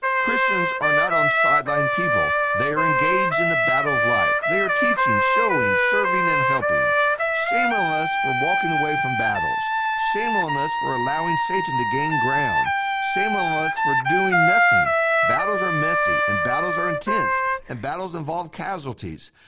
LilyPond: \new Staff \with { instrumentName = "trumpet" } { \time 4/4 \tempo 4 = 109 c''4. d''8 e''4 d''4~ | d''4 c''4 e''4 d''4 | e''8 d''8 c''4 b'4 c''4 | d''4 e''8 f''8 g''2~ |
g''4 a''2 ais''4~ | ais''2 a''4 g''4~ | g''4 a''8 g''8 f''4 e''4 | d''2. c''4 | }